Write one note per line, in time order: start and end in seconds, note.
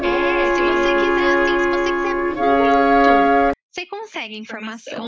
0.00 2.37 C#3
0.00 2.36 F4
0.00 2.35 G#4
0.00 2.35 C#5
2.35 3.53 C#4
2.35 3.53 G#4
2.35 3.52 C#5
2.35 3.53 F5